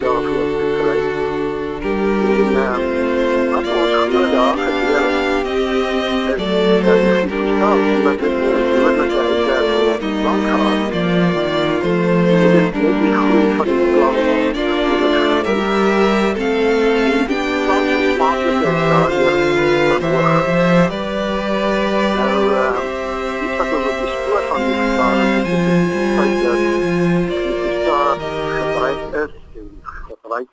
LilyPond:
<<
  \new Staff \with { instrumentName = "violin" } { \time 4/4 \tempo 4 = 66 a'2 ais'4 c''4 | d''8 dis''8 f''4 dis''4 d''8 c''8 | ais'4 c''4 d''4 dis''4 | d''4 c''4 ais'4 c''4 |
d''4 e''4 f''4 g''4 | e''4 f''4 e''4 d''4~ | d''4 e''2 f''4 | gis''2 d''4 dis''4 | }
  \new Staff \with { instrumentName = "violin" } { \time 4/4 fis'2 g'4 f'4~ | f'4 g'2 a'4 | g'4 f'2 dis'4 | f'4. dis'8 d'4 c'4 |
f'4 ais'4 a'4 g'4~ | g'8 c''4 b'8 c''4 b'4~ | b'4 c''2.~ | c''2~ c''8 ais'4. | }
  \new Staff \with { instrumentName = "viola" } { \time 4/4 d'2. c'4 | ais8 c'8 d'4 c'4 a4 | d'4 c'4 ais8 a8 ais4~ | ais4 a4 ais4 f'8 dis'8 |
d'4 g'4 c'4 d'4 | c'8 g'8 f'4 g'2~ | g'2. c'4 | f'2. g'4 | }
  \new Staff \with { instrumentName = "cello" } { \time 4/4 d2 g4 a4 | ais4 b4 c'4 fis4 | g4 a4 ais4 g4 | f8 dis8 f4 g4 a4 |
ais8 a8 g4 a4 b4 | c'8 e8 d4 e8 f8 g4~ | g4 c'4. ais8 gis8 g8 | f8 g8 gis8 f8 ais4 dis4 | }
>>